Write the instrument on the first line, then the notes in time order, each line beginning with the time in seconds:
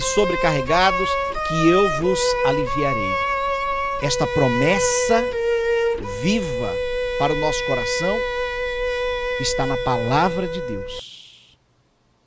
viola
0.00 C5
0.66 C#5
1.34 D#5
2.02 B4
2.66 C#5
3.99 B4
5.32 A#4
6.03 B4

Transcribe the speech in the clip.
sobrecarregados, que eu vos aliviarei. Esta promessa viva para o nosso coração está na palavra de Deus.